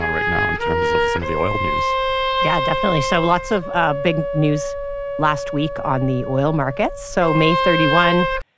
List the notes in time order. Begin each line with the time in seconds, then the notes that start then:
0.00 G#4
0.59 A#4
1.21 C5
3.61 C#5
7.19 C5